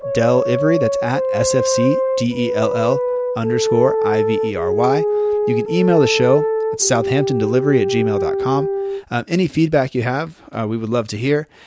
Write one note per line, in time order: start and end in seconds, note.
0.00 1.12 C#5
1.12 2.25 C5
2.29 3.40 B4
3.40 4.52 A4
4.52 5.65 G#4
5.65 6.78 A4
6.80 9.04 G4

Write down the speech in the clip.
Dell Ivory. That's at SFC D E L L underscore I V E R Y. You can email the show at southamptondelivery at gmail.com. Um, any feedback you have, uh, we would love to hear.